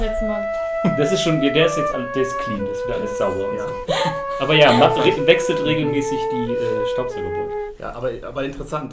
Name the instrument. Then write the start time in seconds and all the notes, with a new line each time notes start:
flute
0.00 E5
1.59 D5
1.92 C#5
2.57 B4
3.88 C#5
4.52 A4
5.16 B4
5.82 A4
6.46 B4
7.10 G#4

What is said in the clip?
letzte Mal? Das ist schon, der ist jetzt der ist clean, das ist wieder alles sauber. Und Ja. so. Aber ja, macht, re wechselt regelmäßig die äh, Staubsaugerbeutel. Ja, aber, aber interessant,